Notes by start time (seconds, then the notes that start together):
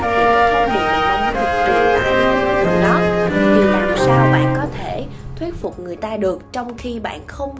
0.00 A#3 A#4 D5 F5
0.66 D#4 D#5 G5
1.33 G#3 G#4 C5 F5
1.67 A#3
2.01 C4 G4 D#5
2.32 D5
2.63 F3 G#4 D#5
3.28 G3 D4 B4 D5
3.65 D#4
3.80 F4
3.96 C3 D#4 G4 C5